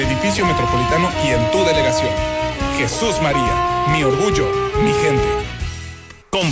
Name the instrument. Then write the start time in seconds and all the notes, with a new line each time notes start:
trombone
0.00 D#4
0.40 F4
1.13 D#4
2.55 C#4
2.92 D#4
3.31 F4
4.01 G4
4.72 G#4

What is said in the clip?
edificio metropolitano y en tu delegación. Jesús María, mi orgullo, mi gente. Con